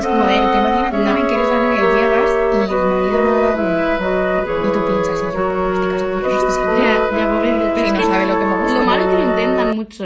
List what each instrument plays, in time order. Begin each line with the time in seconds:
0.00 bassoon C4, clarinet A4, oboe D#5, flute F#5
0.88 bassoon C#4, clarinet G#4, oboe C#5, flute E5
1.32 bassoon B3
1.77 bassoon A#3, clarinet G4
2.66 bassoon B3, clarinet F#4, oboe B4, flute D#5
3.09 bassoon A#3
3.53 bassoon G#3, clarinet E4, flute E5
3.98 bassoon F#3, clarinet F#4, flute D#5
4.44 bassoon E3, clarinet G#4, flute C#5
5.33 bassoon F#3, clarinet F#4, oboe A#4
6.21 bassoon B3, oboe B4, flute D#5
6.65 bassoon A3
7.10 bassoon G#3, clarinet E4, flute E5
7.96 bassoon A3, oboe A4, flute C#5
8.41 bassoon G#3
8.83 bassoon F#3, clarinet F#4, flute D#5